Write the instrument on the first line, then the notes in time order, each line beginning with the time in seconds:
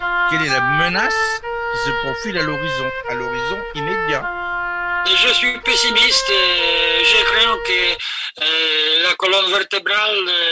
oboe
0.00 F4
0.47 G4
0.92 A4
1.43 A#4
2.35 C5
3.03 A#4
3.75 A4
4.20 F4
5.63 A#4
6.10 C5
6.57 A#4